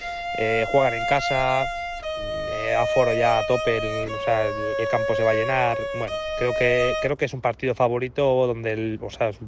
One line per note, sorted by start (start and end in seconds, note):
0.00 2.02 F5
2.02 4.05 D#5
4.07 6.06 C#5
6.06 7.08 D#5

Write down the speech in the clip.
eh, juegan en casa, aforo ya a tope, el, o sea, el, campo se va a llenar. Bueno, creo que creo que es un partido favorito donde el, o sea, es un